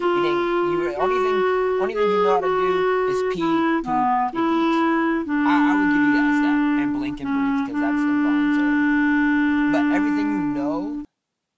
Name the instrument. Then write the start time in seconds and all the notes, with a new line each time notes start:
clarinet
0.00 F4
0.96 F#4
1.92 G#4
2.39 F#4
3.37 E4
3.83 B3
4.32 E4
5.25 D4
7.20 C#4
7.70 D4